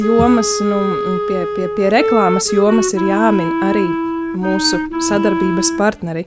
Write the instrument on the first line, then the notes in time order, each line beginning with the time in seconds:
clarinet
0.00 G#4
1.96 A4
2.45 G#4
2.66 F#4
2.93 E4
4.39 D#4
4.89 E4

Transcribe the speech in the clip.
jomas, nu, pie, pie, pie reklāmas jomas ir jāmin arī mūsu sadarbības partneri